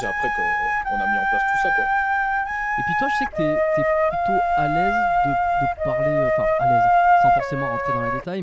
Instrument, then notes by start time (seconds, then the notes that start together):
flute
0.00 G#5
0.84 G5
2.45 G#5
3.32 D#5
4.10 F5
5.77 D#5
6.59 F5
7.39 C#5